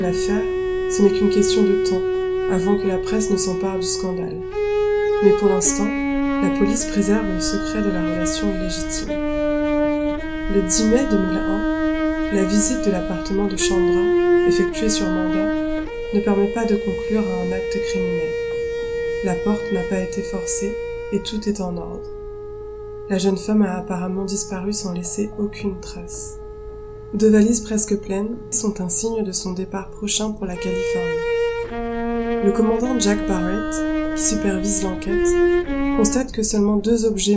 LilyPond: \new Staff \with { instrumentName = "viola" } { \time 4/4 \tempo 4 = 53 fis'1 | gis'4 cis'4 dis'2 | d'4 dis'2. | f'4 dis'4 ais'2~ |
ais'2. gis'4~ | gis'1~ | gis'2. ais'4 | ais4 dis'2 f'8 cis'8 | }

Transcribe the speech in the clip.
l'affaire, ce n'est qu'une question de temps avant que la presse ne s'empare du scandale mais pour l'instant, la police préserve le secret de la relation illégitime. Le 10 mai 2001, la visite de l'appartement de Chandra, effectuée sur mandat, ne permet pas de conclure à un acte criminel. La porte n'a pas été forcée et tout est en ordre. La jeune femme a apparemment disparu sans laisser aucune trace. Deux valises presque pleines sont un signe de son départ prochain pour la Californie. Le commandant Jack Barrett qui supervise l'enquête, constate que seulement deux objets